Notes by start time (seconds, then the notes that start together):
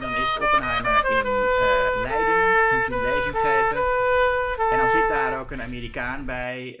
0.00 D#5
0.40 D5
0.61 D#5
0.83 D5
1.03 C5
1.24 B4
2.09 A4
2.91 B4
3.33 A4
3.74 B4
4.58 A4